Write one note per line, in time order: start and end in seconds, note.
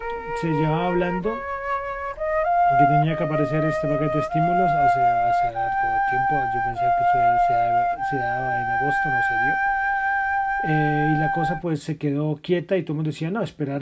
0.00 1.22 A#4
1.23 2.15 C#5
2.16 2.44 D#5
2.44 3.05 F5
3.06 4.28 D#5
4.28 5.50 F5
5.53 6.74 G5
6.74 7.95 F5
7.95 11.62 G5